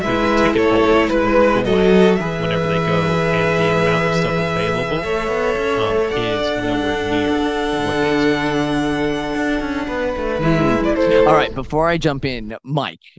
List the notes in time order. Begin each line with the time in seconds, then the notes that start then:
0.00 G#3 E4 B4 E5
0.53 A3 A4 C#5
1.08 G#3 B4
1.64 F#3 F#4 A4 D#5
2.15 E3 G#4 B4 E5
5.02 A3 A4 C#5
5.27 B3
5.57 C#4
5.83 A3
6.08 D4 D5 F#5
6.61 D4 A4
7.72 D3
9.34 D4
9.60 C#4
9.87 B3 B4
10.16 A3
10.40 G#3 E4 E5
10.84 D5
10.94 A3 A4 C5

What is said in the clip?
to the ticket holders that are going whenever they go and the amount of stuff available um, is nowhere near what they expected. Hmm. All right. Before I jump in, Mike,